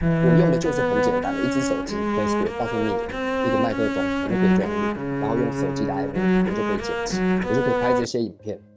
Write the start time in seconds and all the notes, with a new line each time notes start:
0.01 E3
0.64 B3
1.23 C#4
1.89 G#3
2.47 A#3
3.12 C4
3.70 C#4
4.30 F#3
4.64 G#3
4.95 C#3
6.14 F#3
6.49 G#3
6.79 A#3
7.11 F#3
7.42 B3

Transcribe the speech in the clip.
我用的就是很简单的一支手机，Facebook 到处密人，一个麦克风，我就可以这样录，然后用手机的 iMovie，我就可以剪辑，我就可以拍这些影片，